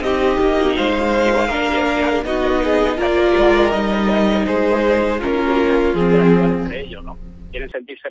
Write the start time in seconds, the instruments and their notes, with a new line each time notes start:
0.00 cello C4, viola D#4, violin G4 D#5
0.40 cello A#3
0.76 cello G#3, violin C5 F5
1.48 cello A#3, viola D4, violin A#4
2.24 cello B3, viola D#4, violin F#4 D#5
2.63 violin G#4
2.97 cello A#3, viola F4, violin A#4 D5
3.37 cello G#3
3.71 cello G3, viola D#4, violin D#5
4.45 cello G#3, violin G#4 C5
5.17 viola C#4, violin F4 A#4
5.24 cello A#3
5.93 cello F3, viola C4, violin G#4